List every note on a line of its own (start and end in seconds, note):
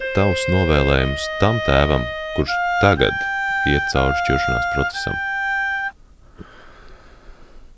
0.00 0.97 C5
0.97 2.45 D#5
2.46 2.96 F5
2.96 3.93 G5
3.93 4.92 F5
4.93 5.91 G5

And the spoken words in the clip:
tavs novēlējums tam tēvam, kurš tagad iet cauri šķiršanās procesam?